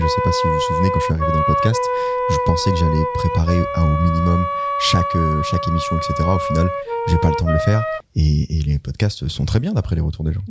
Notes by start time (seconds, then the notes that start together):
0.00 B4
1.18 C#5
1.70 B4
3.44 C#5
6.85 A#4
7.44 D#5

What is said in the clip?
Je sais pas si vous vous souvenez quand je suis arrivé dans le podcast, je pensais que j'allais préparer un, au minimum chaque euh, chaque émission, etc. Au final, j'ai pas le temps de le faire. Et, et les podcasts sont très bien d'après les retours des gens.